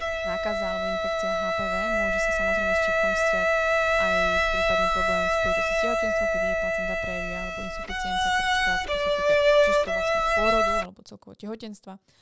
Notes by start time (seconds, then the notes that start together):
0.00 E5
7.88 F#5
8.87 D5
9.86 E5